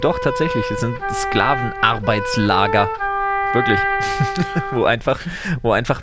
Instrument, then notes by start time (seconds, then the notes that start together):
oboe
0.00 B4
1.00 G4
2.02 B4
2.49 A4
2.98 G4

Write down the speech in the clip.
Doch, tatsächlich. Es sind Sklavenarbeitslager. Wirklich. wo einfach, wo einfach